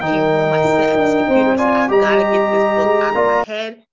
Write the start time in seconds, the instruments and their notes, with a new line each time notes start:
0.00 tuba D#3, trombone D#4, horn A#4, trumpet G5
0.64 tuba D#4
0.96 tuba D4
1.27 tuba C4, horn C5
1.57 trombone F4, horn D5, trumpet G#5
1.88 tuba G3, trombone G4, horn D#5, trumpet A#5
2.82 tuba G#3
3.14 tuba A#3, trombone F4, horn D5